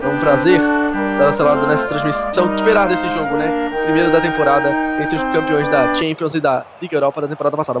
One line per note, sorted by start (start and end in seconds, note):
0.00 0.24 B3
0.00 1.38 D4
0.00 0.46 G4
0.00 0.47 B4
0.24 0.46 C4
0.46 0.93 D4
0.46 0.92 F#4
0.46 0.94 A4
0.92 1.39 G3
0.92 1.37 G4
0.92 1.40 A#4
1.37 1.88 A3
1.37 1.85 C4
1.37 2.30 F4
1.37 1.87 C5
1.87 2.34 G#3
1.87 2.33 A#3
1.87 2.32 D5
2.32 2.80 G3
2.32 3.26 D#4
2.32 2.79 A#4
2.32 2.79 D#5
2.79 3.26 G#3
2.79 3.24 C5
2.79 3.71 F5
3.24 3.72 A#3
3.24 3.74 D4
3.24 5.10 A#4
3.71 4.65 D#3
3.71 5.60 D#4
3.71 6.02 G5
4.65 5.11 D#4
5.14 5.59 C4
5.14 5.58 C5
5.58 6.02 B3
5.58 6.02 D4
5.58 6.02 D5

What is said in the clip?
É um prazer estar ao seu lado nessa transmissão. O que esperar desse jogo, né? Primeiro da temporada entre os campeões da Champions e da Liga Europa da temporada passada.